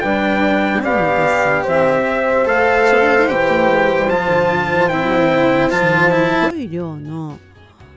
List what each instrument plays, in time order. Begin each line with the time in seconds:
0.00 bassoon G3, cello D4, horn B4, trumpet G5
0.82 bassoon B3, cello G4, horn D5, trumpet F5
1.63 bassoon C4, horn C5, trumpet E5
2.45 bassoon A3, cello A4, trumpet F5
3.25 bassoon E3, cello G4, trumpet G5
4.08 bassoon F3, cello F4, trumpet A5
4.88 bassoon C4, cello E4, trumpet G5
5.70 bassoon F3, cello F4, trumpet A5
6.10 cello E4